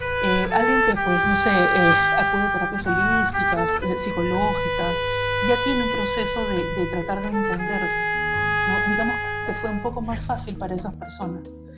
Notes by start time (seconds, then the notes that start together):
0.00 B4
0.50 A4
0.95 G4
2.85 F#4
3.32 G4
3.56 A4
3.81 B4
7.32 A4
7.58 G#4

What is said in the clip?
Eh, alguien que, pues, no sé, eh, acude a terapias holísticas, eh, psicológicas, ya tiene un proceso de, tratar de entenderse, ¿no? Digamos que fue un poco más fácil para esas personas,